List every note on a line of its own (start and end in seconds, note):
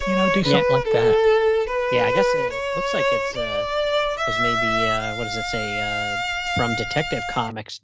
0.00 0.42 C#5
0.44 0.84 B4
0.84 1.67 A4
1.67 2.50 B4
2.50 3.33 C#5
3.34 4.17 D5
4.17 5.00 E5
5.00 7.50 F5